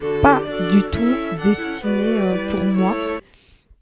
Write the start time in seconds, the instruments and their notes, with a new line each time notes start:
0.00 cello D3, viola D4, clarinet F#4, violin A4
0.21 viola E4, clarinet G4
0.42 cello D4, violin D5
0.48 viola F#4, clarinet A4
0.90 cello C#4, viola E4, violin E5
1.36 cello D4, viola D4, violin F#5
1.57 cello C#4, viola E4
1.81 cello B3, viola F#4, clarinet B4, violin D5
2.05 cello A3
2.28 cello G3, viola E4
2.74 cello A3, clarinet A4, violin C#5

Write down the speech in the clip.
pas du tout destiné pour moi.